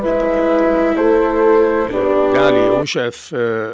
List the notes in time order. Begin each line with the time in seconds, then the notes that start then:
0.00 G#3 E4 B4 E5
0.96 A3 A4 C5
1.89 B3 D4 G4 D5